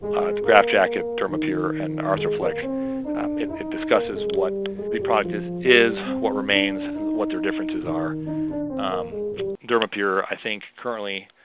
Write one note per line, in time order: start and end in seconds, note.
0.02 0.44 G#3
0.44 1.28 A#3
1.28 2.15 D#3
2.15 2.37 G#3
2.41 2.61 A#3
2.61 3.05 C4
3.05 3.48 D4
3.49 3.91 D#4
3.91 4.12 A#3
4.14 4.32 G#3
4.32 4.76 G3
4.77 4.99 G#3
5.00 5.22 G3
5.24 5.64 F3
5.64 6.05 G3
6.05 6.48 C4
6.52 6.94 D4
6.94 7.81 D#4
7.83 8.26 D#3
8.26 8.48 D#4
8.50 8.69 D4
8.69 8.89 C4
8.89 9.10 A#3
9.10 9.32 G#3
9.37 9.55 G3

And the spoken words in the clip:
uh, Graft Jacket, Dermapure, and Arthroflex. Um, it, it, discusses what the product is, is what remains and what their differences are. Um, Dermapure, I think, currently